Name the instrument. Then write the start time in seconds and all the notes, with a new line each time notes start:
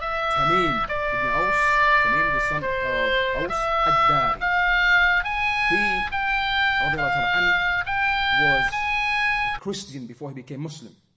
oboe
0.00 E5
0.88 D5
2.61 C5
3.48 E5
4.40 F5
5.24 G#5
6.11 G5
6.97 F5
7.85 G5
8.71 G#5